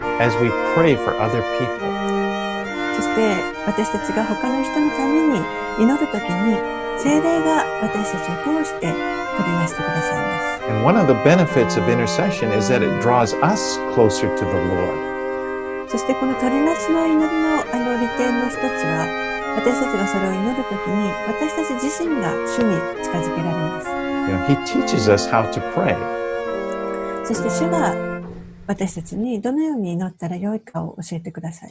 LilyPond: <<
  \new Staff \with { instrumentName = "violin" } { \time 4/4 \tempo 4 = 68 ais'8 c''8 d''4 dis''4 f''4 | g''2 f''4. dis''8~ | dis''2 f''4 g''8 f''8 | dis''4 d''2 c''4~ |
c''2 dis''4. f''8 | g''4 gis''8 g''8 f''4 dis''4~ | dis''4 cis''4 dis''4 f''4~ | f''8 dis''8 cis''2 c''4 | }
  \new Staff \with { instrumentName = "trumpet" } { \time 4/4 f'4 ais'2.~ | ais'4 c''2 ais'4~ | ais'2 b'8 c''8 d''4 | c''2 b'4 g'4~ |
g'2 c''4. d''8 | dis''2~ dis''8 cis''8 c''4~ | c''4 ais'4 gis'8 fis'8 f'4~ | f'2 e'4 f'4 | }
  \new Staff \with { instrumentName = "saxophone" } { \time 4/4 d'8 dis'8 f'4 g'4 f'4 | dis'2. d'4 | g'2 f'8 dis'8 d'4 | g'4 gis'4 g'8 f'8 dis'4~ |
dis'2 g'4 gis'4 | ais'4 gis'2.~ | gis'4 f'4 dis'4 cis'4 | c'4 ais4 g4 a4 | }
  \new Staff \with { instrumentName = "double bass" } { \time 4/4 ais2 g4 d'4 | dis'8 d'8 c'8 ais8 gis4 ais4 | dis4 dis'4 d'8 c'8 b4 | c'4 f4 g4 c'4~ |
c'2~ c'8 ais8 gis4 | dis'8 cis'8 c'4 cis'4 gis4~ | gis4 ais4 c'4 cis'4 | a4 ais2 f4 | }
>>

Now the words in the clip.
as we pray for other people. そして私たちが他の人のために祈るときに精霊が私たちを通して取りなしてくださいます。And one of the benefits of intercession is that it draws us closer to the Lord. そしてこの取りなしの祈りのあの利点の一つは私たちがそれを祈るときに私たち自身が主に近づけられます。You know, He teaches us how to pray. そして主が私たちにどのように祈ったらよいかを教えてください。